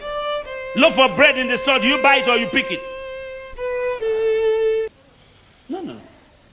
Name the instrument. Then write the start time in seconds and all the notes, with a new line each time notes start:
violin
0.00 D5
0.45 C5
3.57 B4
4.00 A4